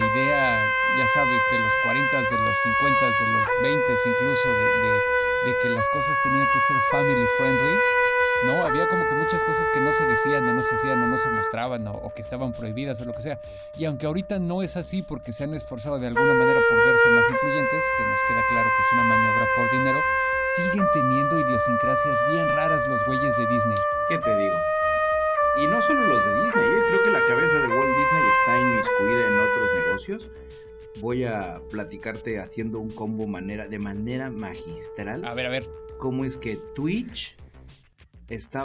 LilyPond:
\new Staff \with { instrumentName = "trumpet" } { \time 4/4 \tempo 4 = 52 c''2 cis''4 b'4~ | b'4 cis''4 b'4. a'8~ | a'2 d''2~ | d''2 ais'4 c''4~ |
c''2 d''2~ | d''4 dis''4 d''4 ais'4 | c''4 b'4 a'2~ | a'1 | }